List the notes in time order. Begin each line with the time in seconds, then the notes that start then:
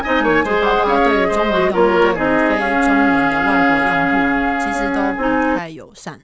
0.00 D#4 D#5 G#5
0.06 C4
0.23 A#3 C#5
0.44 G#3 G#4 C5
0.63 F#5
0.86 C#4 C#5 F5
1.08 D#5
1.28 G#3 C5
1.50 F#4
1.72 A#3 F4 A#4 C#5
2.14 C4 D#4 G#4 D#5
2.56 C#4 F5
3.46 C#3
4.71 C#4
4.91 F#5
5.15 C4 D#4 G#5